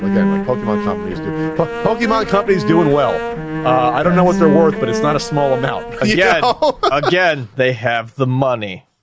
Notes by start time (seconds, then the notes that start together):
0.00 G3
0.44 G#3
1.14 D#3
1.57 A#3
2.04 C4
2.22 A#3
2.49 G#3
2.91 A#3
3.36 D#3
4.04 F3
4.27 G3
4.74 A3
5.17 A#3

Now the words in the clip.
But again, like Pokemon companies do. Po- Pokemon companies doing well. Uh, I don't know what they're worth, but it's not a small amount. Again, again, they have the money